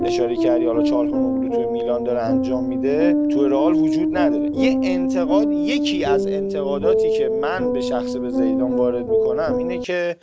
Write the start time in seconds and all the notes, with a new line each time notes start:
0.00 F4
0.35 E4
0.73 D4
1.12 C4
1.49 A#3
2.26 C4
2.97 D4
3.55 D#4
4.15 D4
4.55 C4
5.26 D4
6.04 G3
6.81 A3
7.57 B3
8.32 C4
8.69 B3
9.07 A3
9.47 B3